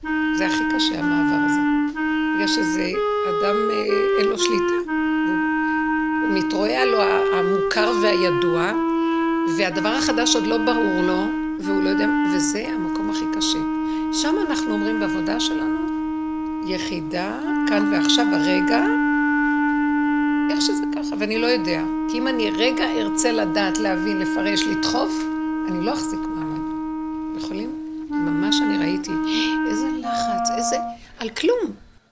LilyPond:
\new Staff \with { instrumentName = "clarinet" } { \time 4/4 \tempo 4 = 62 dis'4 d'4 dis'4 gis'4 | g'8 f'8 dis'2 g'4 | f'4 e'4 dis'2 | d'4 dis'2.~ |
dis'2 d'2~ | d'2 dis'2~ | dis'1~ | dis'4 d'4 dis'4 ais4 | }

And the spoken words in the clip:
זה הכי קשה, המעבר הזה. בגלל שזה אדם, אה, אין לו שליטה. והוא הוא מתרועע לו המוכר והידוע, והדבר החדש עוד לא ברור לו, והוא לא יודע, וזה המקום הכי קשה. שם אנחנו אומרים בעבודה שלנו, יחידה, כאן ועכשיו, הרגע, איך שזה ככה, ואני לא יודע. כי אם אני רגע ארצה לדעת, להבין, לפרש, לדחוף, אני לא אחזיק מעמד. יכולים? ממש אני ראיתי, איזה לחץ, איזה... על כלום.